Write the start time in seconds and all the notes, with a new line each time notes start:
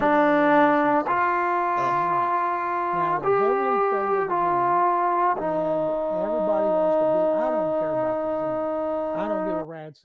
0.00 D4
1.07 F4
3.23 G4
4.29 F4
5.37 D#4